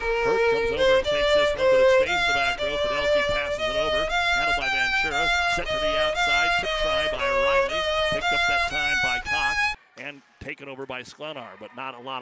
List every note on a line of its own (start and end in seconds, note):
0.00 0.76 A#4
0.76 1.02 C5
1.04 1.55 D5
1.57 2.05 C5
2.05 2.57 F5
2.58 3.58 D5
3.58 4.09 D#5
4.09 4.60 F5
4.60 5.10 G5
5.10 5.62 F5
5.65 6.14 D#5
6.14 6.63 F5
6.63 7.14 D#5
7.19 7.69 C#5
7.69 8.20 D#5
8.21 8.70 F5
8.70 9.21 F#5
9.25 9.75 G#5